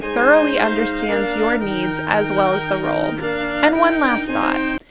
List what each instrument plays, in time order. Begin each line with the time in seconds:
0.00 tuba G#3, cello D#4, oboe C5, violin G#5
0.55 violin F5
1.07 tuba A#3, cello D4, oboe A#4
1.59 tuba D#3, cello D#4, violin G5
3.20 tuba A#3, cello D4, violin F5
3.72 cello D#4, tuba D#4, violin G5
3.98 tuba D4
4.27 tuba C4, oboe C5, violin G#5
4.52 violin G5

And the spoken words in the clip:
thoroughly understands your needs as well as the role. And one last thought